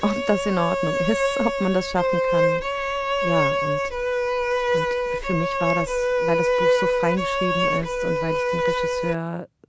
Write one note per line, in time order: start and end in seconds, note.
0.00 1.96 C#5
1.96 2.61 C5
2.61 3.90 C#5
3.90 5.20 B4
5.23 5.86 C#5
5.86 7.17 B4
7.17 7.82 C#5
7.84 9.15 B4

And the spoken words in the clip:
ob das in Ordnung ist, ob man das schaffen kann. Ja, und, und für mich war das, weil das Buch so fein geschrieben ist und weil ich den Regisseur